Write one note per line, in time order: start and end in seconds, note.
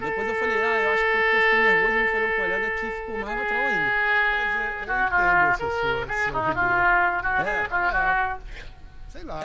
0.00 3.26 A4
3.26 4.87 G#4
4.87 5.10 F#4
5.10 5.57 F4
5.59 6.05 A#4
6.08 6.31 G#4
6.33 6.54 D#4
6.54 7.23 F4
7.23 7.44 F#4
7.44 7.67 G#4
7.70 7.92 F4
7.92 8.38 F#4